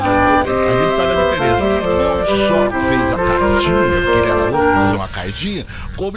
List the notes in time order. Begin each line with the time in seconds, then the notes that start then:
0.00 B3 D4 D5 G5
0.44 C4 G4 C5 D#5
0.90 E5
1.14 B3
1.37 A3 F4 F5
1.58 G3 G4 E5
1.80 F3 A4 D5
2.26 G3 G4 B4
2.50 F4
2.70 C3 E4 G4 C5
3.14 F3 F4 A4
3.39 G3 A#4
3.61 A3 C5
3.85 F3
4.05 A#3 D5
4.28 A3
4.51 A#3 D4 A#4 G5
4.74 G3